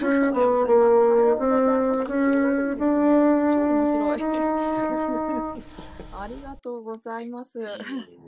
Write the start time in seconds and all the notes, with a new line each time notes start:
0.00 C#4
0.33 B3
0.66 A#3
1.39 C4
2.07 C#4
2.78 D4
4.18 D#4